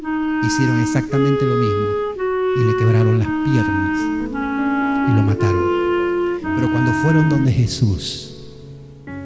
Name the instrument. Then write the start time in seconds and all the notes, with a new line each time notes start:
clarinet
0.00 D#4
1.08 G#4
2.15 F#4
3.20 D#4
4.30 C#4
5.36 F4
6.40 D#4